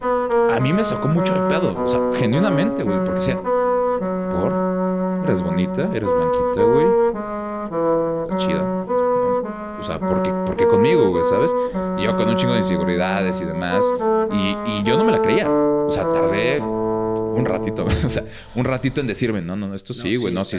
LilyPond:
\new Staff \with { instrumentName = "bassoon" } { \time 4/4 \tempo 4 = 105 b8 ais8 gis4 fis4 b,4 | cis4 fis4 b4 fis4~ | fis2~ fis8 b4 ais8~ | ais8 gis4 e4 fis4 b8~ |
b8 gis4 fis4 ais4 b8~ | b8 fis2.~ fis8 | b8 a8 gis4 a4 d4 | e4 a,2. | }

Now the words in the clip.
a mí me sacó mucho de pedo. O sea, genuinamente, güey, porque decía, ¿por? Eres bonita, eres blanquita, güey. Está chida, ¿no? O sea, ¿por qué, ¿por qué conmigo, güey, sabes? Y yo con un chingo de inseguridades y demás. Y, y yo no me la creía. O sea, tardé un ratito, o sea, un ratito en decirme, no, no, esto sí, güey, no, sí,